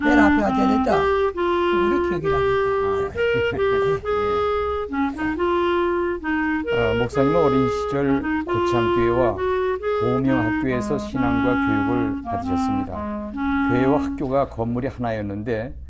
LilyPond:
\new Staff \with { instrumentName = "clarinet" } { \time 4/4 \tempo 4 = 135 d'4 c'4 g'4 f'4~ | f'4 g'2 ais'4 | g'4 gis'2 cis'8 dis'8 | f'2 dis'4 ais'4 |
gis'2 cis'8 dis'8 f'4~ | f'4 fis'4 gis'4 dis'4 | gis4 cis'2~ cis'8 ais8 | c'4 gis4 cis'2 | }